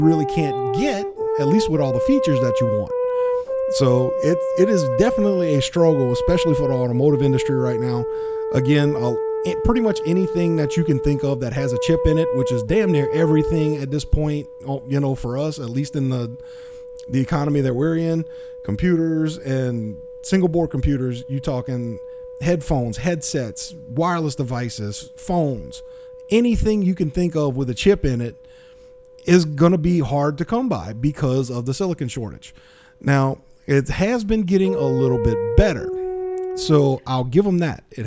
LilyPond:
\new Staff \with { instrumentName = "horn" } { \time 4/4 \tempo 4 = 52 g'4 a'8 c''4 b'8 c''4~ | c''4 b'4 a'2~ | a'2 b'4 a'4 | b'1~ |
b'1~ | b'1~ | b'1~ | b'2 ais'4 fis'4 | }